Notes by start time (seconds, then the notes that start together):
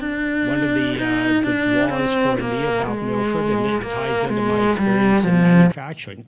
0.00 D4
0.97 D#4
1.43 D4
1.89 C4
2.40 A#3
2.86 G#3
3.82 A#3
4.29 G#3
4.77 G3
5.23 F3